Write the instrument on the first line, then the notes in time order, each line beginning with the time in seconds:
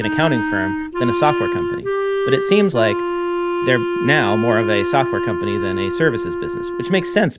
clarinet
0.00 D#4
0.92 F4
1.82 G4
2.71 F4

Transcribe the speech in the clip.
an accounting firm, than a software company. But it seems like they're now more of a software company than a services business, which makes sense